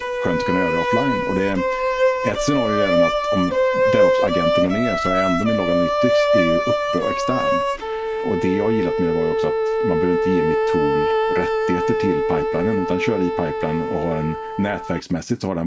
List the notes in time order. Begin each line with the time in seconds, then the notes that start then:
0.00 B4
1.55 C5
2.34 D5
3.50 C5
4.28 D5
4.70 E5
5.45 D5
7.00 C#5
7.80 A4